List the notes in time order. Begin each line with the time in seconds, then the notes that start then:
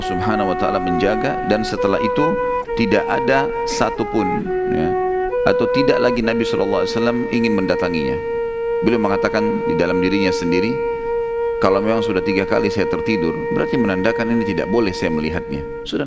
0.00 F#4
1.75 B4
2.66 A#4
3.95 G#4
4.42 F#4
5.30 B4
6.22 A#4